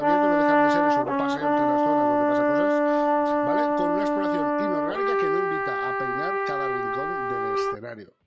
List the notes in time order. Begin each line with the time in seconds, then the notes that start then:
0.00 D4
1.07 C#4
1.40 D4
4.94 G4